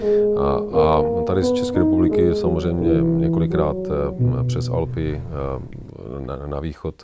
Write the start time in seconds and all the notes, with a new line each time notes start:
0.00 G#3
0.73 A#3
1.41 B3
1.74 D#4
2.10 G#3
2.43 F#3
2.80 E3
3.50 F#3
4.18 B2